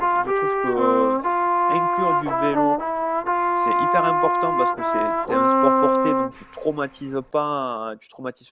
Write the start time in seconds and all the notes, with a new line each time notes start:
0.00 F4
0.26 G4
0.76 C4
1.23 F4
2.29 E4
2.53 D4
2.78 E4
3.25 F4
4.78 E4
5.31 C4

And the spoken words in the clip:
je trouve que inclure du vélo, c'est hyper important parce que c'est un sport porté, donc tu traumatises pas, tu traumatises